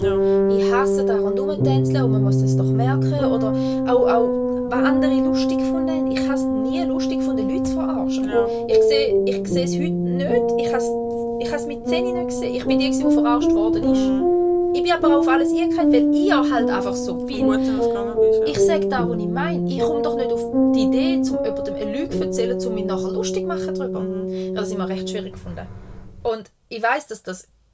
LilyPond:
\new Staff \with { instrumentName = "tuba" } { \time 4/4 \tempo 4 = 76 g2 c2 | c'4 b4 c'2~ | c'2~ c'8 ais8 a8 g8 | f4 ais2 b4 |
c'8 d'8 e'8 c'8 f'4 e'4 | d'4 b4 c'8 ais8 a8 g8 | f4 ais4 c'4 cis'4 | fis1 | }